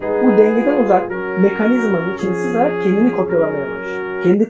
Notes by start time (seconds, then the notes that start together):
0.00 G#3 B3 D#4 G#4
0.56 F4
1.08 F#3 C#4 F#4 A#4
2.18 F3 G#4
3.27 F#3 A#4
3.82 F#4